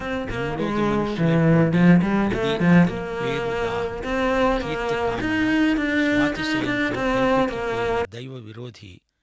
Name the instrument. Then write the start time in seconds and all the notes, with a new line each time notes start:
cello
0.00 C4
0.30 A#3
0.58 G#3
1.17 E3
1.72 F3
2.02 G3
2.33 A3
2.60 F3
2.87 A#3
4.03 C4
4.60 A#3
5.20 D#4
5.76 D4
6.35 D#4
6.65 D4
6.94 C4
7.48 A#3